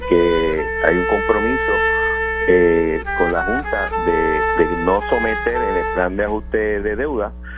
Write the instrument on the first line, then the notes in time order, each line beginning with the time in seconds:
oboe
0.00 B4
0.57 A4
3.05 G4
3.34 F#4
3.64 G#4
3.90 A4
4.99 G#4
5.53 A4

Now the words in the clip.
que hay un compromiso eh, con la Junta de, de no someter en el plan de ajuste de deuda